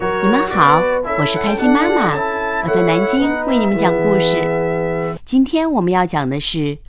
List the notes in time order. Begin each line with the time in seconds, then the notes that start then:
0.00 F#3 F#4 A#4 C#5
0.49 B3 B4 D5
1.03 C#4 E4 A4 E5
1.34 F#5
1.47 G5
1.58 D4 F#5
2.11 C#4 E4 A5
2.64 A3 C#5 F#5
3.16 B3 D#4 B4
3.47 E5
3.71 E3 B3 G#4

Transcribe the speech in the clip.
你们好，我是开心妈妈，我在南京为你们讲故事。今天我们要讲的是